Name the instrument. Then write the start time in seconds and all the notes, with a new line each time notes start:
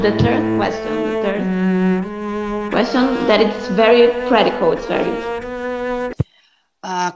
cello
0.00 A2
0.66 A3
1.38 F#3
2.03 G#3
2.74 A#3
3.40 B3
4.77 A#3
5.42 B3